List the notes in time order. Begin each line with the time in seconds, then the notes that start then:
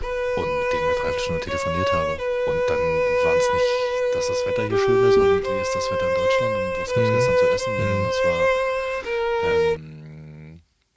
0.02 B4
1.47 C#5
2.18 B4
4.69 G4
5.42 C5
6.87 B4
7.58 C5
9.04 A#4